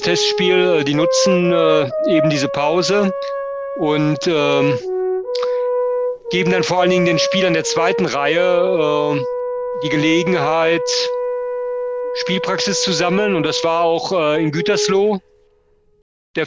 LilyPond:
\new Staff \with { instrumentName = "horn" } { \time 4/4 \tempo 4 = 128 gis'2 c''4 cis''4 | dis''4 cis''2.~ | cis''4~ cis''16 b'4 fis'4 b'8.~ | b'4~ b'16 ais'4 cis''4.~ cis''16~ |
cis''16 ais'4 b'2~ b'8.~ | b'1~ | b'1~ | b'2~ b'8 a'8 gis'4 | }